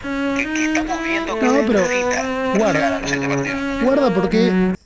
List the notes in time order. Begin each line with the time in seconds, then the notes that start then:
0.03 C#4
0.43 D#4
0.87 E4
1.28 A3
1.74 B3
2.17 C4
2.60 C#4
3.03 C#3
3.46 C#4
3.87 A#3
4.32 F#3